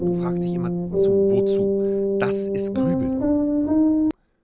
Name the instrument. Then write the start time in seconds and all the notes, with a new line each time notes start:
tuba
0.00 F3
0.92 G3
2.74 C4
3.20 D4
3.67 D#4